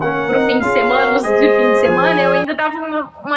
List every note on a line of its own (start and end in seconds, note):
0.00 0.29 A#3
0.00 0.31 C#4
0.00 0.62 A#4
0.00 0.60 F#5
0.29 0.60 C4
0.29 0.62 D#4
0.60 1.22 C#4
0.60 0.92 F4
0.60 0.93 G#4
0.60 1.21 F5
0.92 1.22 F#4
0.92 1.23 A#4
1.22 1.84 G#3
1.22 2.44 G#4
1.22 2.16 C5
1.22 1.84 D#5
1.84 2.44 F3
1.84 2.44 G#5
2.16 2.44 D5